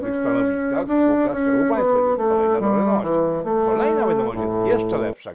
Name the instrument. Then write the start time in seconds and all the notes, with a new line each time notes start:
bassoon
0.00 C#4
0.87 D4
1.31 C#4
1.74 B3
2.17 A3
2.59 G3
3.02 E3
3.44 A3
4.33 A2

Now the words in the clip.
tych stanowiskach w spółkach Skarbu Państwa. I to jest kolejna dobra wiadomość. Kolejna wiadomość jest jeszcze lepsza,